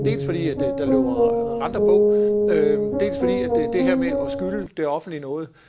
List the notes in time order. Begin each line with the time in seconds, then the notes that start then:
0.00 C#3
0.56 C#4
0.86 C4
1.16 A#3
1.75 G#3
2.92 C#4
3.20 B3
3.49 A#3
3.78 C4
4.07 C#4